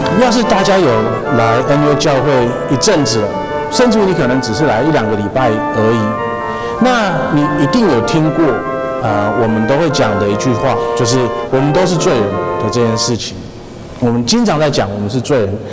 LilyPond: <<
  \new Staff \with { instrumentName = "clarinet" } { \time 4/4 \tempo 4 = 146 c''4 d''4 e''4 f''4 | e''4 d''2 cis''4 | d''4 e''4 fis''2~ | fis''4 a''2 ais''4~ |
ais''8 g''4. a''4 g''8 f''8 | e''8 f''8 e''4 f''4 g''4 | f''4 dis''4 d''2 | c''4 dis''2 d''4 | }
  \new Staff \with { instrumentName = "flute" } { \time 4/4 a'2 b'8 cis''8 d''4 | cis''4 a'4 b'4 a'4~ | a'1~ | a'4 d''2.~ |
d''4 c''2 d''4 | c''2 ais'2 | c''4 ais'8 a'8 ais'4. gis'8 | g'4 f'8 g'8 a'4 ais'4 | }
  \new Staff \with { instrumentName = "trombone" } { \time 4/4 e'4 f'4 g'4 a'4~ | a'8 g'8 fis'4 e'2 | d'4. cis'8 d'2~ | d'4 f'8 d'8 f'2~ |
f'4 e'4 f'4 d'4 | g'2 f'4 dis'4 | c'4 f'2. | dis'8 d'8 c'4 f'2 | }
  \new Staff \with { instrumentName = "bassoon" } { \time 4/4 a8 g8 f4 e4 d4 | a4 d4 gis4 a4 | fis8 d8 a4 d2~ | d4 d'4. c'8 ais8 a8 |
ais8 g8 c'4 f4 ais4 | c'2 d'4 dis'4 | a4 f4 ais2 | c'8 ais8 a8 g8 f4 ais4 | }
>>